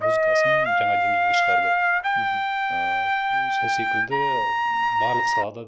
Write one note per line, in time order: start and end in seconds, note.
0.00 0.65 D#5
0.65 2.01 F5
2.03 4.08 G5
4.10 5.44 A#5